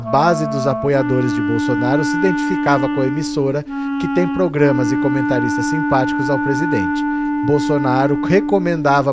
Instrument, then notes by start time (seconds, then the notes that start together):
clarinet
0.00 A3
0.90 D4
3.64 C#4
4.52 D4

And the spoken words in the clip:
base dos apoiadores de Bolsonaro se identificava com a emissora, que tem programas e comentaristas simpáticos ao presidente. Bolsonaro recomendava